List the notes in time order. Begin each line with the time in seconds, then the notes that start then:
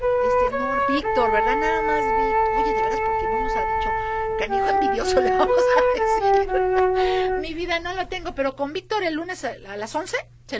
0.00 B4
0.51 C#5
1.02 A4
4.48 G4
5.00 F#4
5.47 B4
5.96 A4
6.20 G4
6.46 F#4